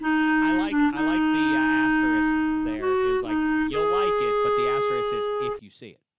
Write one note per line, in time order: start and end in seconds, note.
0.00 0.68 D#4
0.68 0.91 D4
0.93 2.78 D#4
2.78 3.23 F#4
3.23 3.70 D#4
3.70 5.56 G#4